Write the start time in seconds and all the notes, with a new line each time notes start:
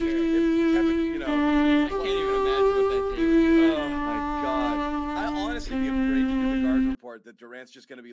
0.00 E4
1.26 D4
1.89 G4
3.17 E4
3.76 D4
5.70 C4